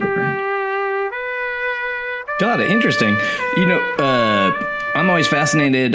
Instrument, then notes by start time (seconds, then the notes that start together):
trumpet
0.00 G4
1.11 B4
2.27 D5
3.39 B4
3.96 C#5
4.53 D5